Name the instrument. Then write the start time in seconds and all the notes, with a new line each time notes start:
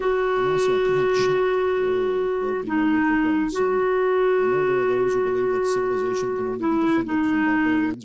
clarinet
0.00 F#4
2.66 D#4
3.51 F#4
6.59 E4
7.04 D#4